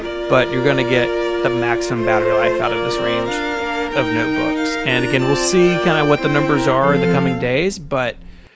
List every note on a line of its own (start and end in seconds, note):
0.00 1.95 A#3
0.00 3.55 F4
0.00 1.95 A#4
0.00 1.97 D5
1.95 2.60 A3
1.95 2.61 C5
1.95 2.62 C5
2.60 2.92 A#3
2.60 5.19 A#4
2.60 3.25 D5
2.96 3.28 C4
3.25 3.59 D4
3.25 3.89 F5
3.59 3.91 A#3
3.59 3.91 D4
3.91 4.88 D#4
3.91 4.87 D#4
3.91 4.56 G5
4.56 4.88 F5
4.87 5.19 D4
4.87 6.17 F4
4.87 5.19 A#5
5.19 5.52 C4
5.19 6.16 D5
5.19 5.49 A5
5.49 6.18 A#3
5.49 6.78 G5
6.16 6.80 C4
6.16 6.82 E4
6.16 6.49 C5
6.50 6.81 A#4
6.80 7.45 F3
6.80 7.47 C4
6.80 7.45 A4
6.80 7.47 F5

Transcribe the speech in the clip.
but you're going to get the maximum battery life out of this range of notebooks. And again, we'll see kind of what the numbers are in the coming days, but